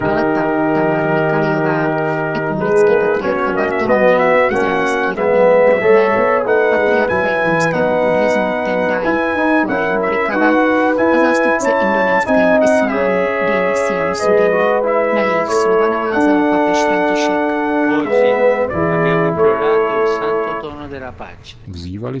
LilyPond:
<<
  \new Staff \with { instrumentName = "trumpet" } { \time 4/4 \tempo 4 = 93 ais'1 | b'4 cis''8 dis''16 e''16 dis''8 e''8 fis''4 | e''2 fis''4 gis''4 | fis''2 gis''4 fis''8 e''8 |
fis''4 gis''4 a''4 gis''8 fis''8 | e''2 dis''4 e''4 | cis''4 fis''2. | e''4 d''4 cis''2 | }
  \new Staff \with { instrumentName = "horn" } { \time 4/4 g'1 | gis'4 fis'2. | b'4 cis''4 b'2~ | b'2. ais'4 |
b'2 cis''4 dis''4 | cis''2 b'2 | a'1 | b'4 gis'4 a'2 | }
  \new Staff \with { instrumentName = "trombone" } { \time 4/4 dis'1~ | dis'4 cis'4 b4 cis'4 | b4 a'4 dis'4 e'4 | dis'2 e'8 dis'8 e'4 |
fis'4 e'2 dis'4 | gis'2~ gis'8 fis'8 e'4~ | e'4 d'2. | b4 e'2. | }
  \new Staff \with { instrumentName = "tuba" } { \time 4/4 dis1 | gis8 ais8 b8 ais8 b4 ais4 | gis4 a8 b8 a8 gis8 fis8 e8 | b2 e'8 dis'8 cis'4 |
dis'4 e'4 cis'4 c'4 | cis'2 gis2 | a4 d'2. | gis4 e4 a2 | }
>>